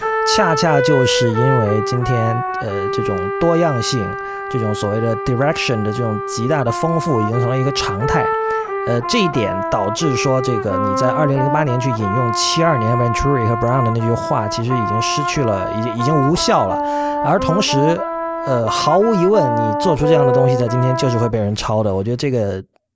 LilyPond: \new Staff \with { instrumentName = "trombone" } { \time 4/4 \tempo 4 = 90 a'4 b'4 a'8 g'8 fis'4 | g'1~ | g'2 f'4 g'4 | a'4 g'8 f'8 e'4 g'4 |
c'4 d'8 e'8 f'2~ | f'4 e'4 f'4 e'4 | f'8 e'8 d'4 c'8 d'8 e'4 | f'8 e'8 d'4 b4 e'4 | }